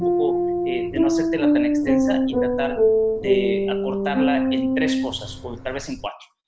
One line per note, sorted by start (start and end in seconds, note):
0.00 0.91 F4
0.95 1.38 E4
1.38 1.84 D4
1.86 2.31 C4
2.33 2.76 B3
2.76 3.21 A3
3.23 4.14 G3
4.14 5.05 C4